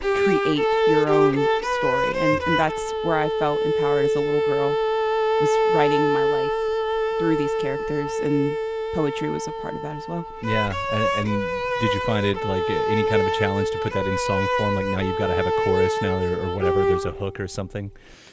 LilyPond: \new Staff \with { instrumentName = "violin" } { \time 4/4 \tempo 4 = 112 g'4 a'4 g'8 a'8 b'4 | c''8 b'8 a'2.~ | a'1~ | a'1~ |
a'2.~ a'8 b'8 | cis''4 b'2 a'4~ | a'2 b'2 | a'2. g'4 | }